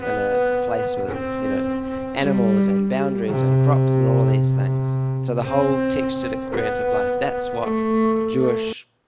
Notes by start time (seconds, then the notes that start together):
0.00 B3
1.14 C4
2.21 G3
3.29 C3
5.43 C4
6.55 B3
7.64 A3